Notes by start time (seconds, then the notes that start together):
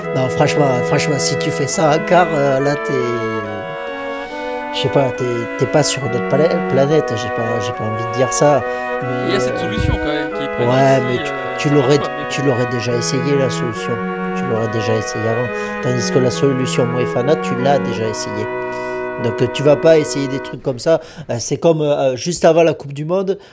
0.00 E3 B3 G#4 E5
1.72 G#3 E4 B4
2.57 A3 A4 D5
3.01 C#5
3.42 A#3 C#5 F#5
3.87 C#4
4.28 B3 D4 B4
5.14 C#4 E4 E5
6.00 F#3 F#4 A#4
6.88 B3 B4 D#5
7.74 A#3 C#5
8.58 B3 B4 D#5
9.01 C#4 E5
9.46 D#4 F#5
9.87 D#4
10.30 G#3 G#4 E5
11.14 A#3 F#4 C#5
12.01 B3 D#5
12.46 B4
12.87 E3 G#4 C#5
13.73 F#3 F#4 A#4
14.56 B3 B4 D#5
15.02 A#3
15.45 G#3 G#4
15.86 F#3
16.31 E3 C#5
16.72 A#4
16.95 G#4
17.17 F#3 F#4 A#4
17.57 C#4 B4
18.01 B2 D#4 F#4